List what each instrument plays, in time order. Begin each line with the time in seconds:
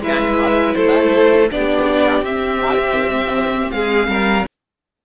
0.00 cello G#3, viola E4, violin B4 E5
0.74 cello A3, violin A4 C5
1.50 cello B3, viola D4, violin G4 D5
2.22 cello C4, viola C4, violin E5
3.71 cello G#3, violin G#4 F5
4.07 cello G3, violin A#4